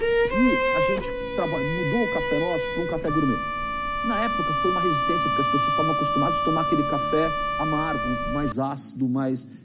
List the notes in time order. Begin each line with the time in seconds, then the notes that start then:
0.00 A#4
0.30 C5
1.00 B4
3.07 D5